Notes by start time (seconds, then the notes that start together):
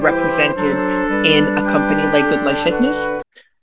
0.00 E3 E4 G4 C5
0.54 F#3 D4 A4
1.08 G3 B4
1.64 G4
2.13 D3 A4
2.68 F#4 B4